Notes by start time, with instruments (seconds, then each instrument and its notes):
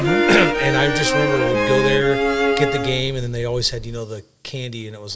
0.00 cello D4, viola F4, violin A#4 F5
0.53 viola D#4, cello D#4, violin G5
0.76 cello D4
1.02 cello C4, violin C5
1.27 cello A#3
1.51 cello G#3, violin G#5
2.00 cello C#4, viola C#4, violin G#4 F5